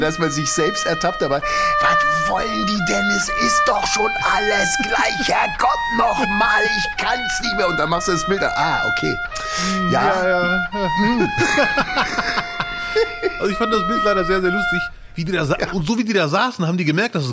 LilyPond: \new Staff \with { instrumentName = "oboe" } { \time 4/4 \tempo 4 = 129 dis''2. d''4~ | d''4 dis''4 f''4 d''4 | g''2.~ g''8 gis''8 | ais''4 gis''2 fis''4 |
f''4 dis''4 f''2 | dis''2 f''4 ais''4 | gis''4. fis''8 f''2~ | f''4 dis''2 f''4 | }